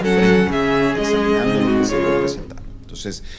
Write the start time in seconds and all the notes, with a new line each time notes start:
0.00 F#3 C#4 A4 F#5
0.48 C#3 G#4 E5
0.95 G#3 D#5
1.42 G#2 C4
1.65 F#4
1.88 C#3 G#3 F4 C#5